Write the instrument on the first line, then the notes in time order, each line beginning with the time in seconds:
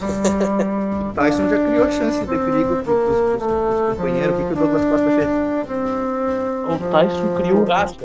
bassoon
0.00 G3
1.16 D4
2.26 C4
2.86 A#3
3.38 A3
3.97 F3
4.53 D4
5.67 C4
6.79 F3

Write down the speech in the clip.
O Tyson já criou chance de perigo pro, pros, pros, pros companheiros. O que, que o Douglas Costa fez? O Tyson criou Churrasco.